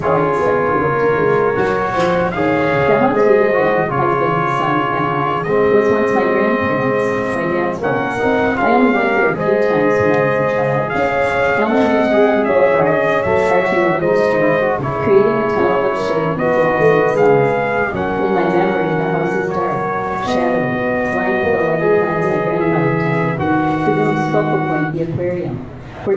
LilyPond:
<<
  \new Staff \with { instrumentName = "trumpet" } { \time 4/4 \tempo 4 = 77 cis''2. f''4 | dis''4 cis''2 dis''4~ | dis''2 fis''4 f''4 | dis''2 f''4 fis''4 |
e''8 dis''8 e''4 dis''4 cis''4~ | cis''4 dis''4 f''4 fis''4~ | fis''4 cis''4 dis''2~ | dis''4 e''4 fis''2 | }
  \new Staff \with { instrumentName = "horn" } { \time 4/4 gis'4 ais'4. c''8 cis''4 | c''4 gis'2.~ | gis'2 ais'4 gis'8 ais'8 | c''2 cis''4 dis''4 |
cis''2 c''4 gis'4~ | gis'8 ais'8 b'2 ais'4~ | ais'2 b'2~ | b'1 | }
  \new Staff \with { instrumentName = "trombone" } { \time 4/4 f'2 fis'4 gis'4~ | gis'8 fis'8 f'2 c'4~ | c'2 cis'8 dis'8 f'8 g'8 | gis'2. a'8 gis'8~ |
gis'4 a'8 fis'8 dis'8 e'16 fis'16 e'4~ | e'4 fis'4 gis'4 cis'4~ | cis'4 fis'2. | gis'2 fis'2 | }
  \new Staff \with { instrumentName = "tuba" } { \time 4/4 cis'8 b8 ais8 gis8 fis8 f8 dis8 cis8 | gis4 cis2 gis4~ | gis2 ais8 c'8 cis'4 | gis2 cis'4 c'4 |
cis'4 fis4 gis4 cis4 | cis'4 b8 a8 gis4 fis4~ | fis2 b4. ais8 | gis8 fis8 e4 dis2 | }
>>